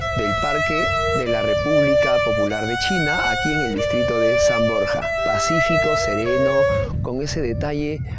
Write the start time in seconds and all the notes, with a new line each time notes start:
0.00 E5
1.25 D5
2.49 F#5
3.77 D5
5.01 E5
6.25 C#5